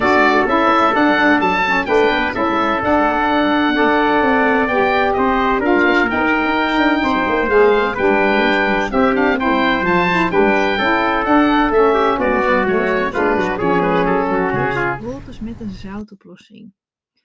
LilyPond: <<
  \new Staff \with { instrumentName = "oboe" } { \time 4/4 \tempo 4 = 128 d''4 e''4 fis''4 a''4 | g''4 e''4 fis''2~ | fis''2 g''4 dis''4 | f''4 g''2. |
f''4 g''2 e''8 f''8 | g''4 a''4 g''2 | fis''4 e''4 d''4 cis''4 | b'4 cis''8 b'8 a'4 gis'4 | }
  \new Staff \with { instrumentName = "trumpet" } { \time 4/4 a'1 | b'4 a'2. | d''2. c''4 | ais'2. c''4~ |
c''4 b'2 g'4 | c''2 b'4 a'4~ | a'4. g'8 fis'2 | f'8 fis'8 gis'4. fis'4 f'8 | }
  \new Staff \with { instrumentName = "saxophone" } { \time 4/4 fis'4 e'4 d'4. cis'8 | d'4 e'4 d'2 | a'2 g'2 | f'4 dis'2. |
gis'4 d'2 c'8 d'8 | e'4 f'8 e'8 d'4 e'4 | d'4 cis'4. b8 a4 | d'4 cis'2. | }
  \new Staff \with { instrumentName = "tuba" } { \time 4/4 d'4 cis'4 d'4 fis4 | a8 b8 cis'4 d'2~ | d'4 c'4 b4 c'4 | d'4 dis'4. d'8 c'8 ais8 |
gis4 g2 c'4~ | c'4 f4 g4 cis'4 | d'4 a4 b4 fis4 | gis8 fis8 f4 fis4 cis4 | }
>>